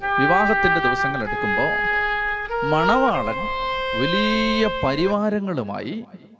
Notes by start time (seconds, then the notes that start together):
0.00 G4
1.25 G#4
2.49 A#4
3.13 C5